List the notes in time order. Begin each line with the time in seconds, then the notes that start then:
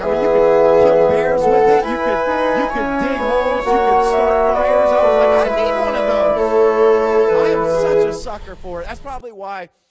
0.00 E3 B3 G#4 E5
1.38 A4 F#5
1.80 E4 B4 G#5
2.26 D#4
2.69 C#4 C#5
3.17 B3
3.64 A#3 F#4 F#5
4.10 E5
4.54 B3 B4 D5
5.01 A3
5.44 G#3 E4 E5
5.93 D5
6.34 A3 A4 C#5
7.27 E3 B4
7.73 G#4